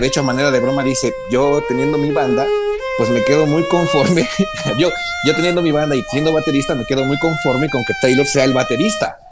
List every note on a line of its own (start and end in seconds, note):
0.03 1.41 C5
1.41 2.09 A#4
2.09 2.79 G#4
2.79 3.45 C5
3.45 4.15 C#5
4.19 4.86 D#5
4.86 5.56 F5
5.57 6.96 D#5
6.97 7.67 F5
7.67 8.35 G5
8.35 9.04 D#5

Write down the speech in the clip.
De hecho, a manera de broma dice, yo teniendo mi banda, pues me quedo muy conforme. yo, yo teniendo mi banda y siendo baterista, me quedo muy conforme con que Taylor sea el baterista.